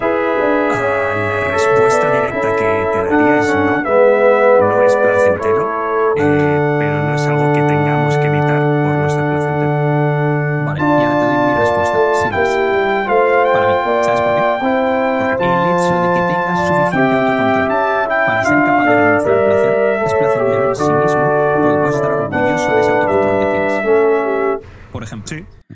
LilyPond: <<
  \new Staff \with { instrumentName = "trumpet" } { \time 4/4 \tempo 4 = 78 e''1 | fis''4 e''4 d''4 cis''4 | fis''1~ | fis''2 a''2 |
g''4 f''8 g''2~ g''8 | a''2 g''4 a''8 g''8 | f''4 e''2 d''4~ | d''4 fis''4 e''2 | }
  \new Staff \with { instrumentName = "horn" } { \time 4/4 b'4 cis''4. d''8 a'4~ | a'4 b'2 a'4~ | a'1~ | a'2 d''2 |
g'4 c''4 d''4 c''4~ | c''4. d''8 e''2~ | e''8 d''4. cis''4 a'4~ | a'4 b'2 a'8 g'8 | }
  \new Staff \with { instrumentName = "trombone" } { \time 4/4 gis'2 a'4 e'4 | d'8 cis'8 b2 e'4 | d'1~ | d'2 f'2 |
e'4 f'2 e'4 | f'2 g'4. e'8 | f'8 a'8 ais'4 a'8 g'8 fis'4~ | fis'8 e'8 d'2 cis'4 | }
  \new Staff \with { instrumentName = "tuba" } { \time 4/4 e'8 d'8 cis'4 a8 b8 cis'4 | d'4 gis2 a4 | d1~ | d2 d'4 ais8 a8 |
ais8 g8 a4 ais4 c'4 | f2 c'4 cis'4 | d'4 g4 a4 d4 | d'8 cis'8 b8 a8 g4 a4 | }
>>